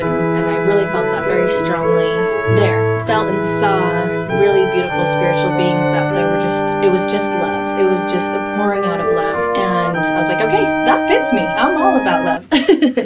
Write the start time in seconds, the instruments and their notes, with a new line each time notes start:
0.00 tuba E3, trombone E4, horn G#4, trumpet B4
0.91 tuba F#3, horn A4
1.21 tuba G#3, horn B4
1.56 tuba E3
1.81 tuba A3, trumpet C#5
2.15 horn A4
2.30 horn G#4
2.42 tuba A2, horn A4
3.05 tuba E3, horn G#4, trumpet B4
4.27 tuba C#3, horn A4, trumpet G5
4.88 tuba D3, trombone D4, horn B4
5.50 horn C5, trumpet F#5
6.08 tuba G3, horn A#4, trumpet G5
8.72 trombone G4, trumpet D5
9.03 tuba A3
9.33 tuba A#3, trombone F4
9.92 tuba D#3, trombone D#4, trumpet G5
10.58 tuba D#4
11.18 tuba C#4
11.77 tuba C4, horn D#5, trumpet G#5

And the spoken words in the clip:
and and i really felt that very strongly there. Felt and saw really beautiful spiritual beings that there were just it was just love. It was just a pouring out of love. And i was like okay that fits me i'm all about love